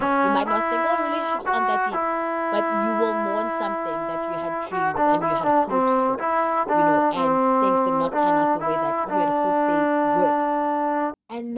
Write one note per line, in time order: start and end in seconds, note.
0.00 0.46 C#4
0.46 1.43 E4
1.46 1.92 F#4
1.92 4.70 E4
4.71 4.95 F#4
4.96 5.21 D4
5.21 5.43 E4
5.43 5.67 D4
5.70 6.18 C4
6.18 6.67 E4
6.68 7.14 D4
7.14 8.11 C4
8.12 8.60 D4
8.60 9.08 E4
9.09 11.14 D4